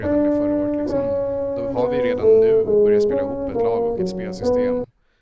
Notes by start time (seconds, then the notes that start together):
0.02 D4
0.88 C#4
1.75 B3
2.20 A3
2.66 G#3
3.09 C#4
3.55 A#3
3.97 F#3
4.42 B3